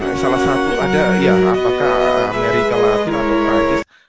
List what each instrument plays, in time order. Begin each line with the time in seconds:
0.00 cello A#3, viola C#4, violin F#4 F#5
0.75 cello F#3, viola F#4, violin A#4
1.53 cello B3, violin B4 D#5
2.31 cello G#3, viola G#4, violin E5
2.71 violin D#5
3.05 viola E4, violin A#4
3.12 violin C#5